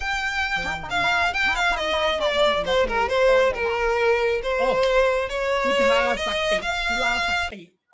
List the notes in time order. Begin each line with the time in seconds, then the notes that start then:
0.00 G5
0.90 F5
1.33 G5
1.55 F5
1.76 D#5
2.20 D5
2.65 C5
2.87 A#4
3.09 C5
3.53 A#4
4.42 C5
5.29 C#5
6.16 D#5
6.62 F5